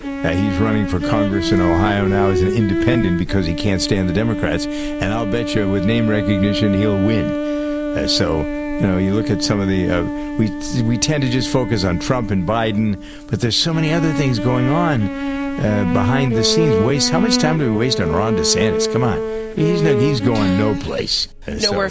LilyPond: \new Staff \with { instrumentName = "viola" } { \time 4/4 \tempo 4 = 92 cis'4. d'8 e'4 fis'4 | e'4 d'2.~ | d'1~ | d'1~ |
d'1~ | d'4 cis'4 d'4 cis'4 | b4 a4 b4 a4~ | a2 gis4 cis'4 | }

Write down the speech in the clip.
Uh, he's running for Congress in Ohio now as an independent because he can't stand the Democrats. And I'll bet you, with name recognition, he'll win. Uh, so you know, you look at some of the uh, we we tend to just focus on Trump and Biden, but there's so many other things going on uh, behind the scenes. Waste how much time do we waste on Ron DeSantis? Come on, he's no, he's going no place. So- Nowhere